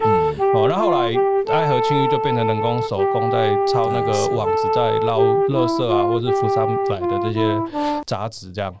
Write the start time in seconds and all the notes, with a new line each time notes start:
0.00 A4
0.36 G4
0.75 F4
1.11 G4
1.44 A4
2.93 G4
4.40 A4
5.13 G4
5.49 E4
5.84 F4
6.22 G4
6.95 F4
7.31 E4
7.70 D4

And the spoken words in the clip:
嗯，哦，然后后来爱河清淤就变成人工手工在抄那个网子，在捞垃圾啊，或是浮山来的这些杂质这样。